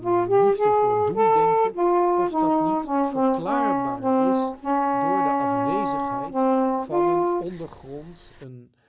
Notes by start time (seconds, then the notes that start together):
0.00 F4
0.27 G4
0.55 G#4
1.14 A4
1.72 F4
2.30 D#4
2.84 C#4
3.12 C4
3.41 C#4
3.98 C4
4.60 C#4
6.29 C4
6.87 F4